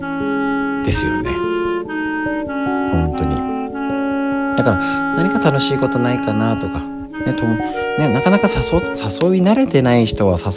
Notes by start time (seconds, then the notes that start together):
0.00 C#4
0.92 D#4
1.23 F4
1.85 D#4
2.45 C#4
3.10 C4
3.70 C#4
7.10 D#4
7.73 A#4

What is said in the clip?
ですよね。本当に。だから何か楽しいことないかなとか。ねともね、なかなか誘誘い慣れてない人は誘い